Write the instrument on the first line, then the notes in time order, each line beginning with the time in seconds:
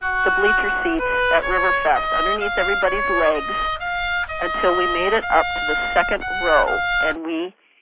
oboe
0.01 F#4
0.98 B4
1.41 C#5
1.94 D#5
2.39 F5
2.85 C#5
3.33 D#5
3.79 F5
4.27 D#5
5.21 F5
6.20 F#5
6.66 F5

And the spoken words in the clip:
the bleacher seats at Riverfest, underneath everybody's legs, until we made it up to the second row, and we